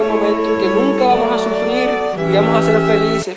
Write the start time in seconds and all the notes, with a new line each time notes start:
0.00 A3 E4 A4 C#5
0.55 G3
1.10 F#3 A3 D5
1.63 B3
2.15 E3 C#4 G4 E5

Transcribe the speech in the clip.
un momento en que nunca vamos a sufrir y vamos a ser felices